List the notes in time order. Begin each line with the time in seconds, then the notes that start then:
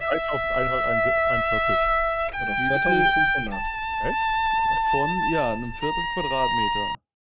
0.00 E5
2.32 G5
3.51 A5
5.81 A#5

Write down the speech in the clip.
3141. Ja, doch, Wie bitte? 2500. Echt? Von, ja, einem Viertel Quadratmeter.